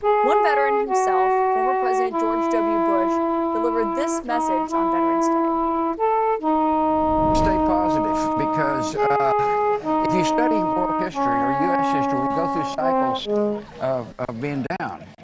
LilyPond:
\new Staff \with { instrumentName = "saxophone" } { \time 4/4 \tempo 4 = 141 gis'2 fis'2~ | fis'4 e'2.~ | e'2 dis'4 e'4~ | e'2 a'4 dis'4~ |
dis'1~ | dis'4 gis'2 dis'4~ | dis'2 cis'2~ | cis'2 c'4 gis4 | }